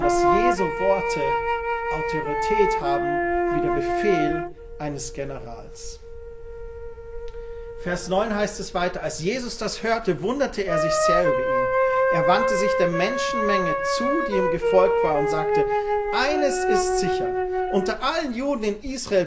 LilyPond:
\new Staff \with { instrumentName = "flute" } { \time 4/4 \tempo 4 = 107 f'4 ais'2. | a'4 f'2. | ais'1~ | ais'1~ |
ais'2. dis''4 | c''2. cis''4~ | cis''4. b'8 ais'4 gis'4~ | gis'4 fis'2. | }